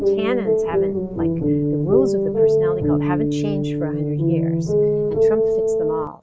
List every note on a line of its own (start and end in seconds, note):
0.00 0.45 G3
0.45 0.68 A3
0.72 0.93 G3
0.93 1.16 F#3
1.16 1.39 E3
1.40 1.87 D3
1.89 2.34 G3
2.34 2.80 A3
2.81 4.18 D3
4.18 4.65 E3
4.67 5.13 G#3
5.14 6.07 A3